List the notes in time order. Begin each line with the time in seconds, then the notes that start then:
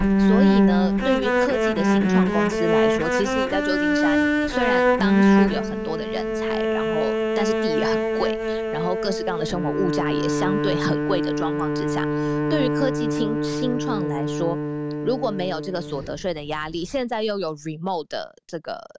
0.00 G3
1.00 C4
1.23 B3
1.51 A3
1.76 G3
2.03 F#3
2.26 G#3
2.50 A3
3.02 B3
3.24 C4
3.50 D4
4.51 B3
4.98 G3
5.49 A3
9.51 D3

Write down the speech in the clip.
所以呢，对于科技的新创公司来说，其实你在旧金山，虽然当初有很多的人才，然后但是地也很贵，然后各式各样的生活物价也相对很贵的状况之下，对于科技新新创来说。如果没有这个所得税的压力，现在又有 remote 的这个